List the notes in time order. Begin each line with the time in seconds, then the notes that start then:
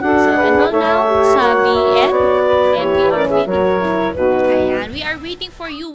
0.00 D4 F#4 A4 F#5
0.34 G#4 B4
0.71 A3 A4 C#5 E5
1.07 G4
1.39 A#3 F#4 F#5
1.74 E5
2.10 B3 D5
2.46 B4
2.76 E3 G4 C#5
3.10 C#4 A#4 D5
3.27 G#4 E5
3.45 F#3 F#4 A#4 C#5
3.80 E4
4.14 B2 D#4 F#4 B4